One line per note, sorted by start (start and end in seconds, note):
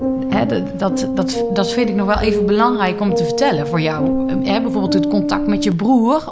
0.00 0.44 C4
0.44 0.88 C#4
0.89 1.32 C4
1.32 2.18 A#3
2.18 3.06 G#3
3.08 3.96 A#3
3.97 4.85 C4
4.85 5.72 D4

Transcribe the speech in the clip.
hè, dat, dat, dat vind ik nog wel even belangrijk om te vertellen voor jou. Hè, bijvoorbeeld het contact met je broer...